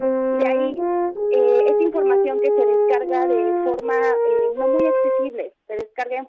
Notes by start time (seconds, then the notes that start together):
0.00 C4
0.76 F4
1.15 G#4
1.92 G4
2.28 G#4
3.02 F4
3.81 A#4
4.56 C5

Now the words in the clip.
De ahí eh, es información que se descarga de forma eh, no muy accesible, se descarga en